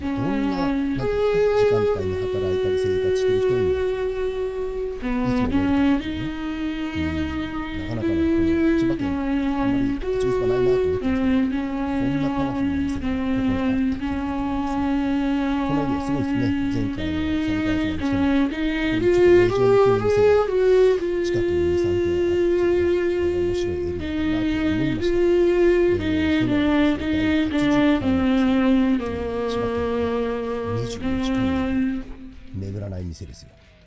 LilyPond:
\new Staff \with { instrumentName = "viola" } { \time 4/4 \tempo 4 = 60 cis'4 gis'4 fis'2~ | fis'4 b8 cis'8 dis'2 | e'4 cis'4 fis'4 c'8 cis'8~ | cis'4 c'4 cis'2~ |
cis'4 dis'4 cis'8 dis'8 f'8 g'8 | gis'8 fis'8 f'2. | dis'4 f'4 dis'8 d'8 dis'8 d'8 | c'4 ais2 c'4 | }